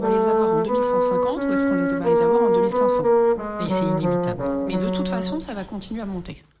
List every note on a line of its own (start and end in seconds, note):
0.00 0.66 A3
0.66 1.32 B3
1.35 2.02 C#4
2.03 2.70 A#3
2.70 3.02 B3
3.02 3.35 A#3
3.37 3.68 G#3
3.68 4.01 F#3
4.01 4.34 F3
4.37 4.70 C#3
4.70 5.37 F#3